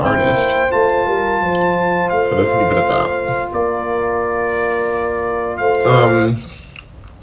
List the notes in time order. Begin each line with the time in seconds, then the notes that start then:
0.00 C4 E4 C5 G5
0.34 A#3
0.69 A3 F4 A5
1.06 G3 A#4
1.41 F3 C5
2.09 A3 F5
3.52 A#3 A#4 D5
5.57 A3 C5 F5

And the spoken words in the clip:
artists. So let's leave it at that. Um,